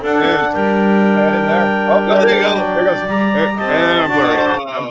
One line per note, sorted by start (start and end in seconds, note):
0.00 0.53 D4
0.00 3.07 D4
0.00 0.51 A4
0.00 0.53 F#5
0.52 2.56 G3
0.52 2.55 A#4
0.52 3.07 G5
2.55 3.06 F#3
2.55 3.55 D5
3.07 3.58 G3
3.07 4.08 G4
3.07 3.58 A#5
3.55 4.08 C4
3.55 4.06 D#5
3.55 4.59 A5
4.08 4.59 D4
4.08 4.58 F#4
4.08 4.33 D5
4.33 4.59 C5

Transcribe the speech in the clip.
Maybe just put my head in there. Oh, oh there you go. There goes. And I'm blurry. Uh, I'm oh.